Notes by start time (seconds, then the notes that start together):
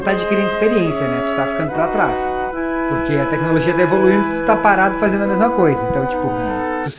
0.00 G#3 G#4 C5 D#5
0.84 C#4 C#5 E5
1.66 D#4 F#4 B4 F#5
2.52 E4 G#5
3.35 E3
5.21 B3 F#5
6.07 D#4
6.47 A4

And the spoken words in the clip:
tá adquirindo experiência, né? Tu tá ficando para trás. Porque a tecnologia tá evoluindo, tu tá parado fazendo a mesma coisa. Então, tipo, é. tu,